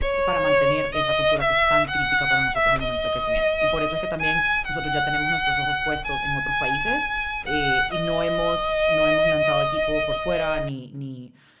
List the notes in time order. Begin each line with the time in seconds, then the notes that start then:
0.01 C#5
0.92 D#5
1.40 E5
1.87 F#5
2.54 E5
2.80 D#5
4.19 G#5
4.64 F#5
6.04 G#5
7.46 F#5
7.90 D#5